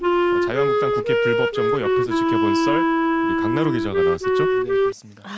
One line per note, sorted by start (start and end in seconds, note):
0.00 0.51 F4
0.51 1.03 G#4
1.04 1.52 A#4
1.52 1.78 G#4
1.80 2.06 F#4
2.07 3.89 E4
3.90 4.16 G4
4.20 4.66 F#4
4.66 4.92 G4